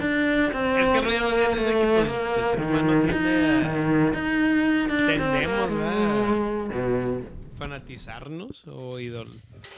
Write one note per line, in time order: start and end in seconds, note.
0.00 0.52 D4
0.52 1.04 C4
1.05 1.57 A#3
1.57 2.06 A3
2.06 2.57 A#3
2.57 3.08 D#3
3.11 3.62 D#4
3.62 4.13 D#3
4.13 4.89 D#4
4.89 5.15 D4
5.18 5.43 C4
5.43 5.68 A#3
5.68 6.69 G#3
6.69 7.21 B2